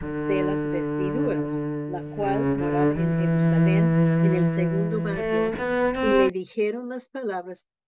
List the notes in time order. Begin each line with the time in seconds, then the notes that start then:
0.01 D3
2.23 C#3
2.58 D3
2.95 E3
5.16 A3
5.58 B3
5.94 C4